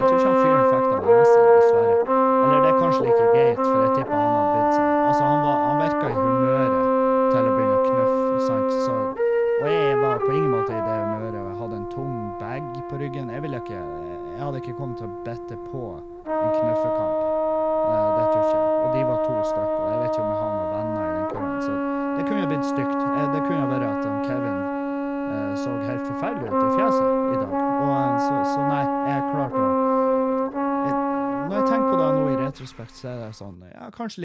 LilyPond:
\new Staff \with { instrumentName = "trombone" } { \time 4/4 \tempo 4 = 59 c'4 ais4 c'4 ais8 c'8 | d'2 c'2~ | c'4 ais'8 gis'8 g'8 e'8 f'4~ | f'1 |
dis'1~ | dis'4 cis'2.~ | cis'2 c'4 cis'4~ | cis'4 c'4 cis'4 c'4 | }